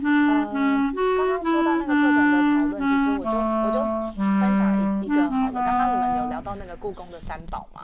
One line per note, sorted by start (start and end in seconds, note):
0.00 0.46 D4
0.51 0.93 C#4
0.93 1.39 F#4
1.41 1.84 E4
1.84 2.75 D4
2.75 3.21 C#4
3.21 4.13 A3
4.15 5.06 G3
5.06 5.27 D4
5.27 5.50 C4
5.51 6.42 B3